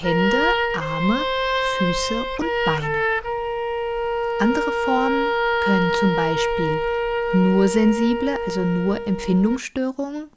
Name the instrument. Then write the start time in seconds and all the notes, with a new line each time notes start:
oboe
0.03 A#4
0.80 C5
2.40 A#4
2.81 A4
3.24 A#4